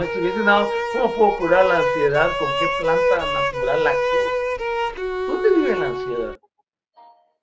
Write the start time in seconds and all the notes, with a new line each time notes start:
0.01 A#4
1.40 B4
2.14 C#5
2.83 B4
3.20 C#5
3.52 B4
4.58 A#4
4.96 F#4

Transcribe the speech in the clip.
esto que no, ¿cómo puedo curar la ansiedad? ¿Con qué planta natural la curo? ¿Dónde vive la ansiedad?